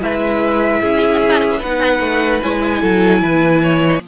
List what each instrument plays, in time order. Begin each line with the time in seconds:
0.00 cello G#3, viola E4, violin B4 E5
0.81 cello C#4, violin G#4
1.59 cello B3, viola D#4, violin B4 F#5
2.00 cello A3
2.42 cello G#3, viola E4, violin G#5
2.81 cello F#3, violin A4
3.21 cello E3, violin B4
3.62 violin C#5